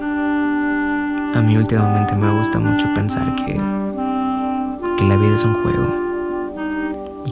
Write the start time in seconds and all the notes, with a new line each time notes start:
0.00 D4
1.75 B3
2.18 E4
2.60 D4
3.05 C4
3.51 G3
3.94 C4
4.79 F4
6.53 D#4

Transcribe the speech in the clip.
A mí últimamente me gusta mucho pensar que que la vida es un juego. Y